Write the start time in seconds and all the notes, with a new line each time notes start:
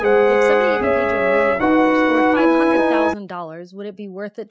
0.00 G#3 G#4 C5 F#5
0.80 C#4 C#5 E5
1.59 D#4 F#4 B4 F#5
2.36 E4 G#5
2.76 D#4